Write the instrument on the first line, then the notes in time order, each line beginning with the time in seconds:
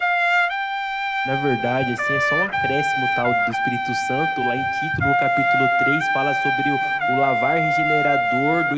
trumpet
0.00 F5
0.49 G5
1.97 D5
2.52 G5
3.24 F5
3.52 G5
5.00 F5
6.00 G5
7.00 F5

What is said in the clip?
Na verdade, assim, é só um acréscimo tal do Espírito Santo. Lá em Título, no capítulo 3, fala sobre o, o lavar regenerador do